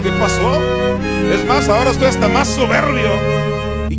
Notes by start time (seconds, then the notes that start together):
0.00 A#3 F#4 C#5 F#5
0.47 B3 B4 D#5
0.96 C4 D#4 G#4 G#5
1.24 F#5
1.45 C#4 F5
1.72 G#5
1.95 F#3 A#4 F#5
2.20 F5
2.43 G#3 G#4 C5 D#5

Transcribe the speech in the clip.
¿qué pasó? Es más, ahora estoy hasta más soberbio y